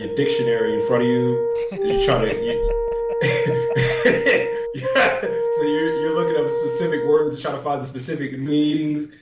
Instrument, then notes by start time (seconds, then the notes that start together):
horn
0.00 A#4
1.75 G4
2.20 A#4
4.80 C5
5.23 A#4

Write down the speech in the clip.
your dictionary in front of you. as You try to, you, yeah, so you're you're looking up specific words to try to find the specific meanings